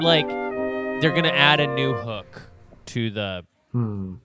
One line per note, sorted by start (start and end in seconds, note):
0.00 0.54 B3
0.00 0.54 D4
0.00 1.06 G4
0.00 0.25 G5
0.27 0.50 F5
0.50 1.06 C4
0.50 1.04 D#4
0.50 1.52 D#5
1.04 1.56 F3
1.04 2.06 F4
1.04 1.55 C5
1.55 2.07 A#3
1.55 2.06 A#4
1.55 2.08 D5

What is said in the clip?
like they're gonna add a new hook to the Hmm.